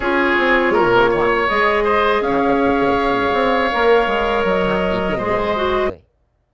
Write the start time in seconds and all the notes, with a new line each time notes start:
0.00 C#4 F4 G#4 C#5
0.37 C4
0.73 A#3 A#4
1.10 C#5
1.48 G#3 G#4 D#5
1.84 C5
2.20 C#4 C#5 F5
3.33 C4
3.71 A#3 A#4
4.07 G#3
4.44 F#3 D#5
5.17 G#3 G#4 C5
5.56 F#4